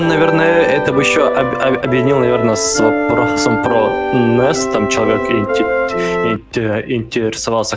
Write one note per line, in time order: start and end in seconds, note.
0.00 0.92 G3
0.00 0.91 D4
0.00 1.83 B4
0.00 0.91 G5
0.91 1.82 B3
0.91 1.34 G4
0.91 1.82 D5
1.34 1.79 F4
1.82 2.73 C#4
1.82 2.74 E4
1.82 3.64 A4
1.82 2.73 E5
2.73 4.55 D4
2.73 3.63 D4
2.73 3.64 F5
3.63 4.54 B3
3.63 5.46 G4
3.63 4.55 G5
4.54 4.99 C4
4.54 6.36 C4
4.54 5.46 E5
5.01 5.46 B3
5.46 5.92 A3
5.46 5.90 C5
5.46 5.89 F5
5.89 6.36 F3
5.89 6.35 A4
5.89 6.35 E5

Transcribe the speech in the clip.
наверное, это бы еще об, объединил, наверное, с вопросом про Nest. Там человек интересовался,